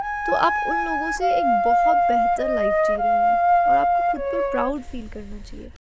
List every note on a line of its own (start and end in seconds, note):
0.00 1.19 G#5
1.19 2.37 F5
2.37 2.97 D#5
2.97 4.15 F5
4.15 4.74 C#5